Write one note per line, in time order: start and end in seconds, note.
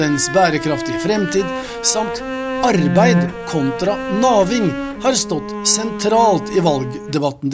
0.00 0.55 F4
0.55 1.10 E4
1.13 1.38 D4
1.38 1.65 C4
1.65 2.19 A#3
2.19 2.74 C4
2.74 3.29 F3
3.30 3.85 A#3
3.86 4.41 C4
4.42 4.95 C#4
4.95 7.15 G#3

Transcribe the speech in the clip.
dens bærekraftige fremtid, samt arbeid kontra naving, har stått sentralt i valgdebatten